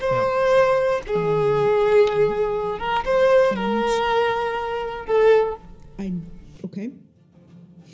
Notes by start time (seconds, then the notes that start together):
0.00 C5
1.07 G#4
2.79 A#4
3.05 C5
3.55 A#4
5.05 A4